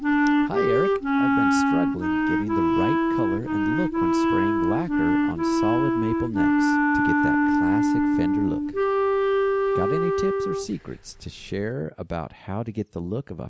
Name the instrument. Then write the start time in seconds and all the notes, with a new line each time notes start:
clarinet
0.00 D4
0.51 G4
1.00 C#4
1.96 D#4
2.45 E4
3.42 D#4
3.90 E4
4.85 D4
5.34 E4
6.31 D4
8.73 G4